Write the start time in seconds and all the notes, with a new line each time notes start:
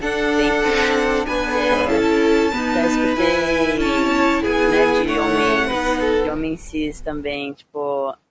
0.00 D4 A4 F#5
0.63 C4
1.26 B3 B4 G#5
1.88 C#4 E4 A4 A5
2.51 B3 D#4 B4
3.15 E4 G#5
3.77 C#4 C#5 A5
4.42 B3 G#4 G#5
5.06 A3 C#5 F#5
5.67 B3 D#4 B4
6.00 A4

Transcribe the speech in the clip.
Bem triste. É, Uhum. Já escutei, né, de homens, de homens cis também, tipo,